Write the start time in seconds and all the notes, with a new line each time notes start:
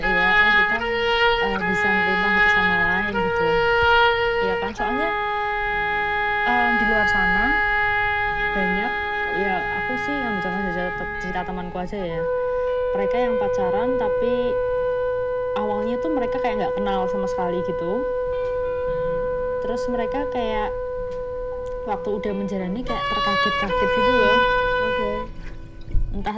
0.01 G#4
0.79 A#4
1.59 G#4
3.13 A#4
4.77 G#4
12.07 B4
22.87 C#5
23.68 B4